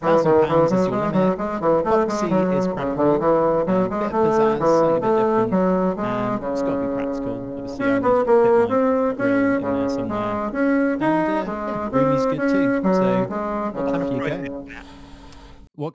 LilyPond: \new Staff \with { instrumentName = "bassoon" } { \time 4/4 \tempo 4 = 131 e8 dis8 e8 fis8 gis8 fis8 gis8 e8 | a8 gis8 fis4 cis8 d8 e4 | fis8 gis8 a4 e4 a4 | fis4 gis4 cis2~ |
cis4 cis'8 b8 ais4 c'4 | cis'4 cis4 gis4 cis'4 | dis'4 gis4 c'4 cis'4 | fis4 gis4 cis2 | }